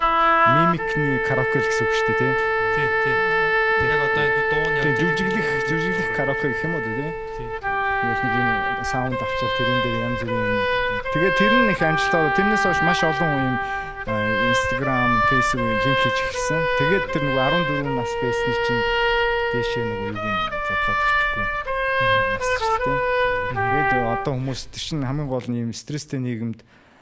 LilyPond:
\new Staff \with { instrumentName = "oboe" } { \time 4/4 \tempo 4 = 79 e'4 a'2.~ | a'1~ | a'2 g'2 | c''4. b'4 c''4 g'8~ |
g'2~ g'8 c''4 d''8~ | d''8 c''4 b'4 c''4 ais'8~ | ais'2~ ais'8 dis''8 d''4~ | d''8 c''4 b'16 a'16 b'4 g'4 | }